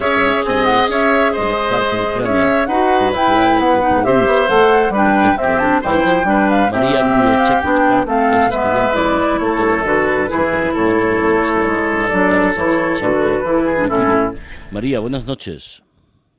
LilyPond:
<<
  \new Staff \with { instrumentName = "flute" } { \time 4/4 \tempo 4 = 134 e''4 gis''8 fis''8 e''4 dis''4~ | dis''4 e''4 fis''4 g''4 | fis''4 e''4 fis''4 g''4 | e''8 a''8 g''4. f''8 e''4~ |
e''8 f''8 g''4 f''4 e''4 | d''4 cis''4 b'2 | cis''2. d''4 | cis''4 b'2 a'4 | }
  \new Staff \with { instrumentName = "oboe" } { \time 4/4 cis''4 dis''4 cis''4 c''4~ | c''4 cis''4 b'2~ | b'4 c''2 b'4 | g'4 c''4 b'4 g'4~ |
g'2 a'4 b'4~ | b'4 a'2 gis'4 | a'1~ | a'2~ a'8 gis'8 e'4 | }
  \new Staff \with { instrumentName = "clarinet" } { \time 4/4 gis'1~ | gis'2 fis'4 e'4~ | e'8 dis'8 g'4 a'4 d'4 | c'8 d'8 e'4 d'4 c'4~ |
c'4 d'4 c'4 b4 | e'2 fis'4 e'4~ | e'2. d'4 | e'4 fis'4 e'8. d'16 cis'4 | }
  \new Staff \with { instrumentName = "bassoon" } { \time 4/4 cis'4 c'4 cis'4 gis4~ | gis4 cis'4 dis'4 e'4 | b4 c'8 b8 a4 g4 | c'4 e8 f8 g4 c4 |
c'4 b4 a4 gis4~ | gis4 a4 d4 e4 | a,4 a4 gis4 fis4 | e4 d4 e4 a,4 | }
>>